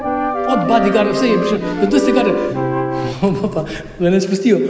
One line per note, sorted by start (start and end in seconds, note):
0.00 0.63 B3
0.00 0.32 D4
0.00 0.93 D5
0.00 0.34 G5
0.33 0.48 G4
0.33 0.64 F5
0.48 0.64 D4
0.63 1.24 C4
0.63 1.27 G4
0.63 1.26 D#5
0.93 1.55 C5
1.24 1.86 F3
1.24 1.58 G#4
1.24 1.58 D5
1.58 1.89 D4
1.58 1.73 B4
1.58 1.74 D#5
1.73 1.88 A4
1.73 1.91 F5
1.89 2.49 G3
1.89 2.21 G4
1.89 2.51 B4
1.89 2.54 D5
2.22 2.52 F4
2.49 3.12 C3
2.49 3.14 E4
2.49 3.15 G4
2.49 3.16 C5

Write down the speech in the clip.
Od bodyguarda, vse je prišel, da do tega garde. Pa, pa ga ne spustijo.